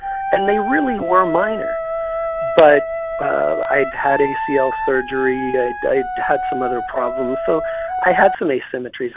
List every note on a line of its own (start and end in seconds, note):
0.00 0.98 G5
0.98 3.92 E5
3.92 4.90 A5
4.92 5.90 G#5
5.91 6.89 F#5
6.90 7.88 E5
7.88 8.35 F#5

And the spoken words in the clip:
and they really were minor. But uh, I'd had ACL surgery. I'd, I'd had some other problems, so I had some asymmetries.